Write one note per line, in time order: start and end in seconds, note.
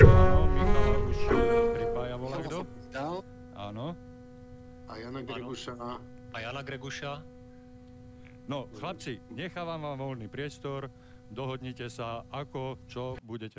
0.01 0.64 F#3
0.64 1.30 G#3
1.33 1.99 A#3
1.99 13.19 B3